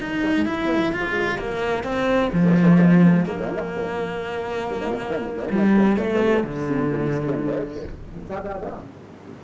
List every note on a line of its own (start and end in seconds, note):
0.00 0.45 D#4
0.45 0.92 E4
0.92 1.38 F4
1.38 1.83 A#3
1.83 2.30 C4
2.32 3.25 F3
3.25 5.48 A#3
5.50 5.97 G3
5.97 6.43 A3
6.43 7.84 D3